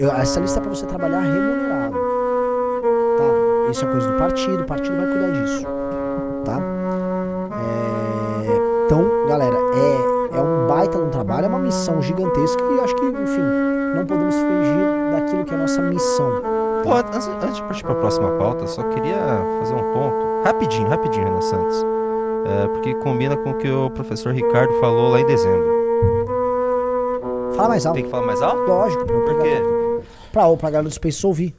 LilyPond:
\new Staff \with { instrumentName = "bassoon" } { \time 4/4 \tempo 4 = 64 cis4 cis'4 b4 ais4 | c'4 cis'4 cis4 fis4 | gis4 ais4 b4 e4 | fis4 b4 cis'4 d'4~ |
d'8 cis'8 b8 a8 gis4 e4 | a1~ | a2 ais2 | b4 b,4 b4 ais4 | }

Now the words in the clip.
Essa lista é pra você trabalhar remunerado. Tá? Isso é coisa do partido, o partido vai cuidar disso. Tá? É, Então, galera, é, é um baita de um trabalho, é uma missão gigantesca e eu acho que, enfim, não podemos fugir daquilo que é a nossa missão. Tá? Pô, antes, antes de partir para a próxima pauta, só queria fazer um ponto. Rapidinho, rapidinho, Renan Santos. É, porque combina com o que o professor Ricardo falou lá em dezembro. Fala mais alto. Tem que falar mais alto? Lógico, pra eu Por pegar. Pra, pra galera do Space ouvir.